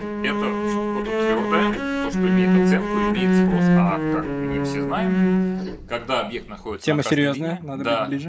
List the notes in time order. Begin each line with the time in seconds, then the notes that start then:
0.00 G#3
1.05 A3
1.37 G#3
1.76 C#4
2.12 F#3
2.79 G#3
3.15 F#3
3.52 F3
3.88 D#3
4.24 C#3
4.95 F#3